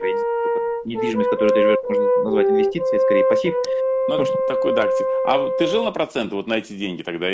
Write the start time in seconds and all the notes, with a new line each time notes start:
0.00 A#4
0.94 A4
1.15 B4
1.36 C5
1.83 B4
2.27 G4
2.76 C5
3.44 B4
3.65 C5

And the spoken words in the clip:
Я не знаю, только недвижимость, которую ты живешь, можно назвать инвестицией, скорее пассив. Ну, Потому что... такой, да, актив. А ты жил на проценты вот на эти деньги тогда?